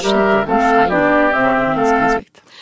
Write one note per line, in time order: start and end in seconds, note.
0.00 0.45 G3
0.00 0.43 G4
0.00 0.46 A#4
0.00 0.47 E5
0.44 0.88 A3
0.44 0.88 C4
0.44 0.88 A4
0.44 0.89 F5
0.88 1.32 B3
0.88 1.31 D4
0.88 1.75 G4
0.88 1.33 D5
1.31 2.18 C4
1.31 1.75 C4
1.31 1.76 E5
1.75 2.18 A3
1.75 2.20 A4
1.75 2.19 F5